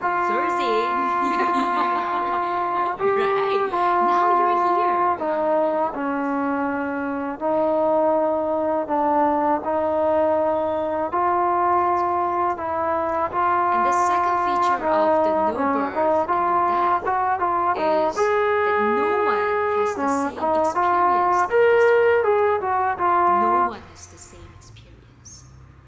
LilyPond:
\new Staff \with { instrumentName = "trombone" } { \time 4/4 \tempo 4 = 81 f'1 | g'4 f'2 dis'4 | cis'2 dis'2 | d'4 dis'2 f'4~ |
f'4 e'4 f'2 | dis'4 cis'8 dis'8 f'4 fis'8 f'8 | dis'8 gis'2~ gis'8 cis'8 dis'8 | f'4 ais'4 gis'8 fis'8 f'4 | }